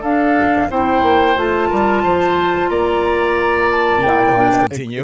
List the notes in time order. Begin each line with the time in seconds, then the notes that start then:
0.00 D4 A4 F5
0.70 C4 E4 C5 G5
1.02 A#3
1.36 A3 F4 A5
1.68 G3 A#4
2.03 F3 C5
2.69 A#3 D5 A#5
3.71 A5
4.02 E4 G5
4.35 D4